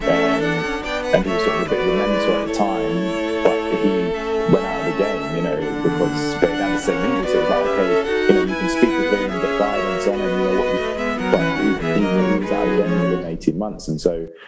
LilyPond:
<<
  \new Staff \with { instrumentName = "violin" } { \time 4/4 \tempo 4 = 145 e''4 fis''4 g''8 fis''8 e''4 | d''2 cis''2~ | cis''2 e''2~ | e''4. fis''2~ fis''8~ |
fis''4. d''4 e''4 fis''8~ | fis''8 gis''4 fis''4 e''4.~ | e''8 dis''2 e''8 fis''4~ | fis''8 e''8 dis''8 cis''8 b'4 cis''4 | }
  \new Staff \with { instrumentName = "violin" } { \time 4/4 a'2 d''8 b'8 cis''4 | b'2 a'2~ | a'1~ | a'1 |
b'8 cis''4 b'4. a'4 | fis'8 b'2 cis''4.~ | cis''8 b'2~ b'8 ais'8 b'8 | fis'8 gis'8 ais'4 gis'4. fis'8 | }
  \new Staff \with { instrumentName = "viola" } { \time 4/4 cis'4 d'2 a'8 g'8 | fis'4 e'2.~ | e'2 cis'2~ | cis'4. d'2~ d'8~ |
d'8 cis'4 fis'8 g'4 a'8 fis'8~ | fis'8 e'4. dis'8 gis'4 fis'8~ | fis'2~ fis'8 b4 cis'8~ | cis'8 b8 ais4 dis'4 cis'4 | }
  \new Staff \with { instrumentName = "cello" } { \time 4/4 a4 d'8 cis'8 b4 a4 | b8 a8 gis4 a2~ | a1~ | a4. d2 d'8~ |
d'8 ais4 b4 cis'4 dis'8~ | dis'8 e'4 b4 cis'4 ais8~ | ais8 b4. a8 gis8 fis8 e8 | dis8 e8 fis4 gis8 fis8 f4 | }
>>